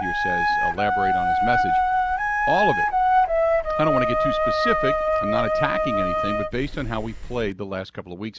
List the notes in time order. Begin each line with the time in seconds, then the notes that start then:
0.00 G#5
0.75 F#5
2.17 G#5
2.90 F#5
3.27 E5
3.63 D#5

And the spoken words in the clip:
here says, elaborate on his message. All of it. I don't want to get too specific. I'm not attacking anything, but based on how we've played the last couple of weeks,